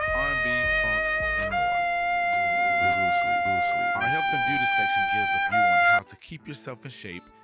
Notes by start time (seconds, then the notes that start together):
0.00 D#5
1.50 F5
4.00 G5
5.51 F5